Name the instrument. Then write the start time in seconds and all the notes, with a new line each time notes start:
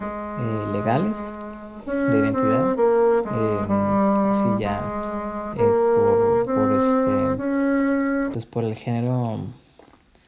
bassoon
0.00 G#3
1.86 C#4
2.32 C4
2.76 A#3
3.24 G#3
3.67 G3
4.64 G#3
5.56 A#3
6.45 C4
7.37 C#4